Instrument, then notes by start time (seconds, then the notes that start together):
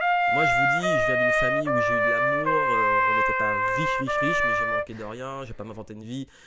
trumpet
0.00 F5
0.82 D#5
1.65 D5
2.45 C5
4.06 D5